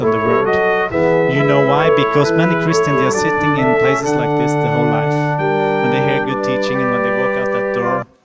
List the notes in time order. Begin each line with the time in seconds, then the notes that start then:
0.00 A3 E4 A4 C#5
0.24 G3
0.44 F#3 F#4 D#5
0.89 E3 B3 G#4 E5
1.33 G#3 E4 B4
1.77 A3 C#5
2.04 A4
2.23 E3 B4
2.48 G#4
2.68 A3 A4 C#5
2.91 G3
3.13 F#3 D4 D5
3.37 D3
3.57 A3 E5
3.83 C#4
4.02 D3 D4 F#5
5.38 G3 A#4 G5
6.28 B4 D5
6.73 G4
7.83 F4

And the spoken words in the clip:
on the word. You know why? Because many Christians, they are sitting in places like this the whole life, and they hear good teaching, and when they walk out that door,